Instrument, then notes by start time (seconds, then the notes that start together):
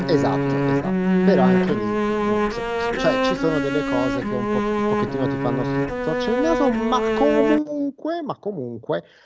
cello
0.00 C#3
0.83 F#3
1.69 G#3
2.51 A#3
2.96 C4
3.36 C#4
4.22 G#3
5.07 C#3
5.88 B3
6.75 A3